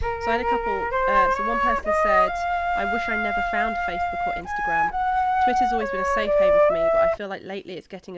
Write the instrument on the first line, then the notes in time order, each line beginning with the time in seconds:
flute
0.01 A#4
0.91 C5
1.34 C#5
1.84 D#5
2.26 F5
4.44 G#5
4.90 F#5
5.80 C#5
6.25 D5
6.69 E5